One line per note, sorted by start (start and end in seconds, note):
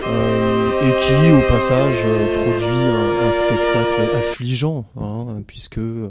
0.00 1.75 C4
0.00 1.74 G4
0.00 2.60 C5
0.00 2.60 D#5
1.75 2.61 A3
1.75 4.34 F4
2.60 4.34 A#3
2.60 4.34 A#4
2.60 4.34 D5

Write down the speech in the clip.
Et qui, au passage, produit un, spectacle affligeant, hein, puisque